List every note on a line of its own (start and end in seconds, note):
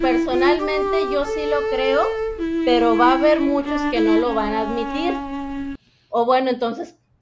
0.00 0.29 E4
0.31 0.59 F4
0.59 1.19 G4
1.23 2.39 A4
2.39 3.60 E4
3.66 3.94 D4
3.94 4.25 E4
4.25 5.75 C#4